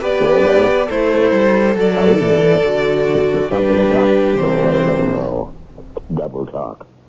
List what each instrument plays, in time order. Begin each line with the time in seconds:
0.00 cello B3, viola G4, violin B4 D5
0.86 cello A3, violin E4 C5, viola A4
1.32 cello G3
1.75 cello F#3, violin A4 D5
2.19 cello E3
2.64 cello D3, viola F#4
3.47 cello G3, viola D4, violin G4 B4
4.36 cello E3, viola C4, violin C5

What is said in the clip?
Yeah, Don? how is he? You talk to the doc? Oh, what do they know? Double talk.